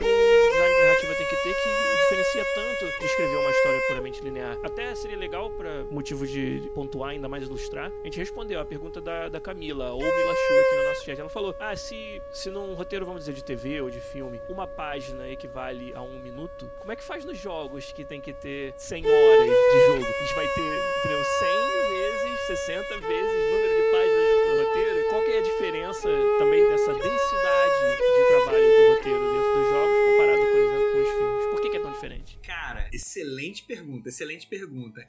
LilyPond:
\new Staff \with { instrumentName = "violin" } { \time 4/4 \tempo 4 = 60 ais'8 c''8 cis''2 c''4 | gis'1~ | gis'2 c''4 cis''4~ | cis''1~ |
cis''2. a'8 b'8 | cis''2. a'4~ | a'2 gis'4 cis''4 | b'8 a'8 gis'2. | }